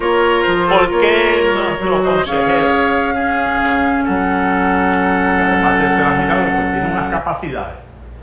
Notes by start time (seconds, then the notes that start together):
0.00 A#3 F4 A#4 C#5
0.42 F3 C5
0.67 A4
0.88 A#3 A#4 C#5
1.53 G#3
1.79 F#3 F#4
2.03 C5 D#5
2.24 C#4 G#4 C#5 F5
3.14 C#4 G#4
3.63 C#3
4.05 F#3 A4 F#5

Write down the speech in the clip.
¿por qué nuestro consejero? Porque además de ser admirable, pues tiene unas capacidades.